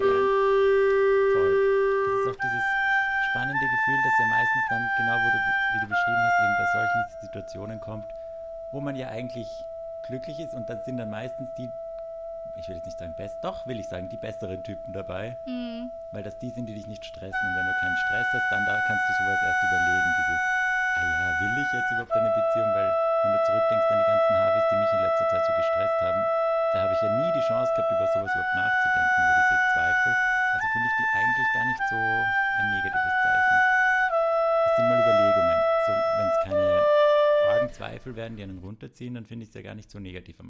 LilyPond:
\new Staff \with { instrumentName = "clarinet" } { \time 4/4 \tempo 4 = 51 g'2 g''4 a''4 | g''4 f''4 e''2~ | e''1~ | e''2~ e''8. fis''4~ fis''16~ |
fis''2~ fis''8. e''4~ e''16~ | e''1 | fis''2 a''4 g''4 | fis''4 e''2 d''4 | }